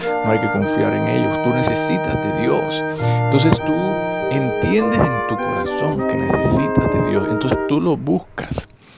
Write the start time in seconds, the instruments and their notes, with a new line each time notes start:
0.00 tuba A#3, trombone D4, horn A#4, trumpet F5
0.61 tuba D#3, trombone D#4, trumpet G5
2.97 tuba A#2, trombone D4, trumpet F5
3.57 tuba D#3, trombone D#4, trumpet G5
3.89 tuba F3
4.20 tuba G3
4.45 tuba G#3
4.77 tuba A#3, trombone F4, trumpet D5
5.05 horn G#4
5.37 tuba B3, horn G4, trumpet G5
5.65 trombone D4, trumpet D5
5.96 tuba C4, trombone D#4, trumpet D#5
6.54 horn G#4, trumpet C5
6.87 tuba D4
7.14 tuba D#4, trumpet A#4
7.47 horn G4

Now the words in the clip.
no hay que confiar en ellos, tú necesitas de Dios. Entonces tú entiendes en tu corazón que necesitas de Dios, entonces tú lo buscas,